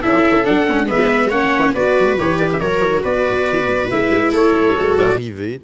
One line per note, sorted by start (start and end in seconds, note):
0.00 0.46 C#4
0.00 0.44 E4
0.00 0.86 A4
0.00 0.45 E5
0.44 0.65 D4
0.44 0.89 D4
0.44 0.88 F#5
0.67 0.86 C#4
0.86 1.30 G#3
0.86 1.29 B3
0.86 1.29 B4
0.86 1.30 E5
1.29 1.73 A#3
1.29 1.75 C#4
1.29 1.72 C#5
1.29 1.73 F#5
1.73 2.18 B3
1.73 2.18 F#4
1.73 2.59 B4
1.73 2.18 D5
2.18 2.60 E3
2.18 2.61 G4
2.18 2.38 C#5
2.38 2.49 D5
2.52 2.60 E5
2.60 3.03 F#3
2.60 3.90 F#4
2.60 3.03 A#4
2.60 3.03 C#5
3.03 3.90 B3
3.03 4.32 B4
3.03 3.90 D5
3.90 4.32 G#3
3.90 4.75 E4
3.90 4.33 E5
4.32 4.76 A3
4.32 5.18 A4
4.32 4.97 C#5
4.75 4.97 G#3
4.75 5.18 F#4
4.97 5.18 F#3
4.97 5.18 D5